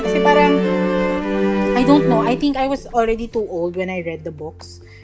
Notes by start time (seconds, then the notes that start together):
0.00 F#3 A3 A4 D5
0.62 D4 C5
1.20 G3 G4 B4
1.79 E3 G3
2.07 D4